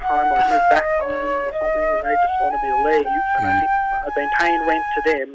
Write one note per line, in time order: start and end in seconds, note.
0.00 0.50 F#5
0.50 0.74 F5
0.74 1.00 D#5
1.00 1.51 C#5
1.51 2.02 D#5
2.03 2.27 F5
2.27 2.50 F#5
2.50 3.01 G#5
3.04 4.05 G5
4.05 5.18 G#5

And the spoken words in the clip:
home, or I moved back home or something, and they just wanted me to leave. And Yeah. I think I'd been paying rent to them,